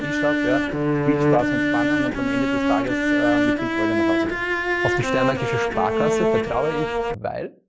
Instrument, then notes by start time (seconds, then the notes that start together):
cello
0.00 D4
0.72 D3
1.39 D4
2.15 C#4
2.87 D4
3.57 E4
4.30 F4
5.02 C4
5.35 A#3
5.73 A3
6.44 A#3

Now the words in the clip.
Tisch habe, ja, Spielspaß und Spannung und am Ende des Tages äh, mit viel Freude nach Hause gehe. Auf die Steiermärkische Sparkasse vertraue ich, weil?